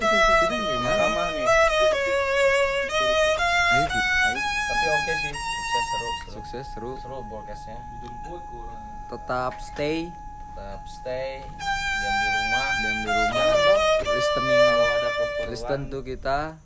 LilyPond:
\new Staff \with { instrumentName = "violin" } { \time 4/4 \tempo 4 = 124 e''4 dis''2 e''8 dis''8 | cis''2 dis''4 f''4 | fis''4 gis''2 ais''4~ | ais''4 gis''2.~ |
gis''1~ | gis''1 | g''2. f''8 dis''8 | d''8 dis''8 d''2. | }